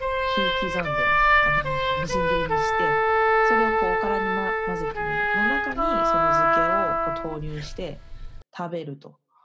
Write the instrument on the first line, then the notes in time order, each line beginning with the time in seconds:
oboe
0.00 C5
0.84 D5
1.64 C5
2.08 B4
2.49 A4
4.94 G#4
5.75 E4